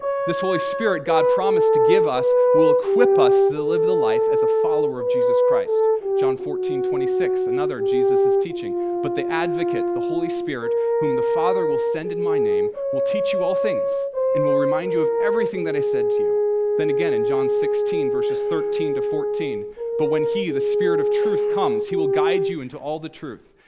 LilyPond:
\new Staff \with { instrumentName = "horn" } { \time 4/4 \tempo 4 = 85 cis''4. b'8 a'4 b'4 | g'4 a'2 b'4 | a'8 g'8 fis'2 g'4 | f'2. ais'4~ |
ais'4 gis'4 cis''2 | c''4 ais'4 gis'2~ | gis'1 | ais'4 gis'2 g'4 | }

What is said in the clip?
This Holy Spirit God promised to give us will equip us to live the life as a follower of Jesus Christ. John 14, 26, another Jesus is teaching. But the advocate, the Holy Spirit, whom the Father will send in my name, will teach you all things and will remind you of everything that I said to you. Then again in John 16, verses 13 to 14, but when he, the Spirit of truth, comes, he will guide you into all the truth.